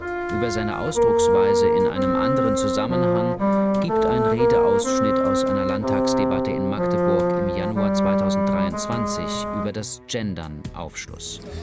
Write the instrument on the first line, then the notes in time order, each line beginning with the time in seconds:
bassoon
0.00 F4
0.94 A#3
1.94 C4
2.88 F3
3.38 G3
3.87 A3
4.36 A#3
4.83 C4
5.80 C3
6.76 F3
7.74 G3
8.71 G#3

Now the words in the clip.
Über seine Ausdrucksweise in einem anderen Zusammenhang gibt ein Redeausschnitt aus einer Landtagsdebatte in Magdeburg im Januar 2023 über das Gendern Aufschluss.